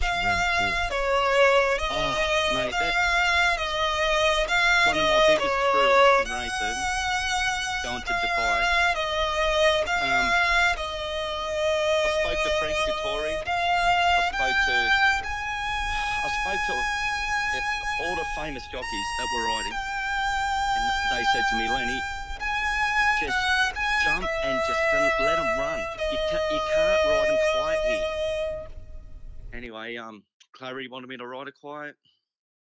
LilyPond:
\new Staff \with { instrumentName = "violin" } { \time 4/4 \tempo 4 = 67 f''4 cis''4 dis''4 f''4 | dis''4 f''8 dis''8 cis''4 fis''4~ | fis''4 f''4 dis''4 f''4 | dis''2. f''4 |
g''4 gis''2.~ | gis''4 ais''4 g''2~ | g''4 gis''4 fis''8 gis''8 e''4~ | e''4 dis''2. | }